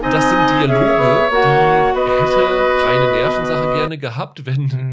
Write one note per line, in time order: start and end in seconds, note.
0.00 0.66 C4
0.00 0.65 D#4
0.00 0.67 D#5
0.00 0.65 G#5
0.65 0.97 C#4
0.65 1.30 G#4
0.65 1.94 C#5
0.65 1.31 E5
0.97 1.29 B3
1.30 1.93 A#3
1.30 3.88 F#4
1.30 1.95 F#5
1.93 3.22 B3
1.93 3.88 B4
1.93 3.88 D#5
3.24 3.88 B2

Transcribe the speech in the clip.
Das sind Dialoge, die hätte reine Nervensache gerne gehabt, wenn, mhm.